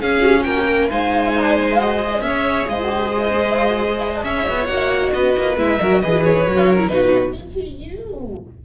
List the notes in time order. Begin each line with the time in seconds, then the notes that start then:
0.00 C#4 G#4 F5
0.42 A#3 A#4 G5
0.90 G#3 D#4 C5 G#5
1.77 G#4 D#5
2.21 C#4 C#5 E5
2.68 G#3 C5 D#5
4.23 C#4 C#5 E5
4.49 B3
4.65 A#3 F#4 F#5
5.13 B3 B4 D#5
5.36 A#3
5.56 G#3 E4 E5
5.80 F#3 F#4 A#4
6.00 E3 G#4 B4 D#5
6.23 C#5
6.46 F#3 F#4
6.69 A#4
6.79 E4
6.87 B2 D#4 F#4 B4